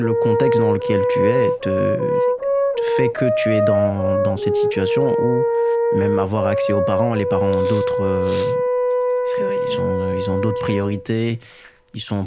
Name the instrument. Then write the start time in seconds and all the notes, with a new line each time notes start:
horn
0.00 A#4
0.79 B4
1.60 C#5
1.98 B4
2.39 C#5
2.74 A#4
3.14 D#5
3.95 C#5
4.35 G#4
4.72 A#4
6.32 C#5
7.12 B4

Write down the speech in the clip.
le contexte dans lequel tu es te, fait que, tu es dans, dans cette situation où même avoir accès aux parents. Les parents ont d'autres. euh, Priorités. ils ont, ils ont d'autres priorités. Ils sont